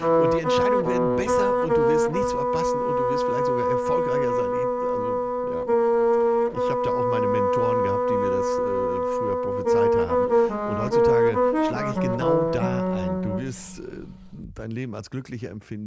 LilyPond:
\new Staff \with { instrumentName = "bassoon" } { \time 4/4 \tempo 4 = 143 e4 b4 b,4 b4 | ais4 b2.~ | b1~ | b4. ais2 b8~ |
b1~ | b2. ais4 | b8 ais8 gis4 ais4 b8 dis'8 | gis8 fis8 e4 fis2 | }